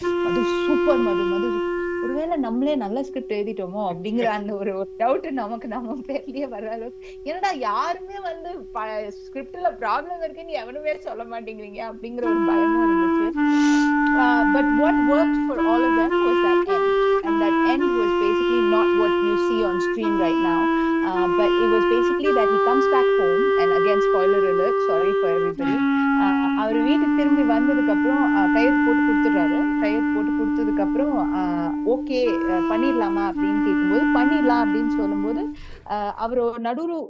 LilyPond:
\new Staff \with { instrumentName = "clarinet" } { \time 4/4 \tempo 4 = 54 f'2 fis'2~ | fis'1~ | fis'2. e'4 | d'2 e'8 f'8 g'8 e'8 |
f'2 e'4 f'4 | g'2. cis'4 | d'1~ | d'4 e'4 d'2 | }